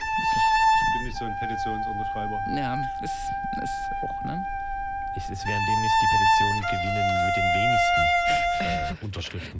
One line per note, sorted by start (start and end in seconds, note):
0.00 1.13 A5
1.13 5.45 G5
5.45 6.60 A5
6.62 8.93 F5